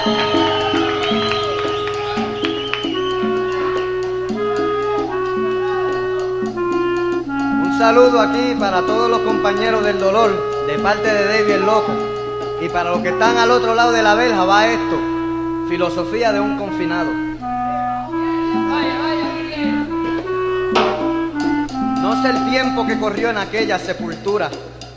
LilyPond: \new Staff \with { instrumentName = "clarinet" } { \time 4/4 \tempo 4 = 83 gis'1 | fis'2 gis'4 fis'4~ | fis'4 f'4 cis'2 | fis'2 gis'2~ |
gis'2 fis'4 e'4~ | e'2~ e'8 cis'8 dis'4 | b4 e'2 d'8 e'8 | fis'4 e'8 d'8 c'2 | }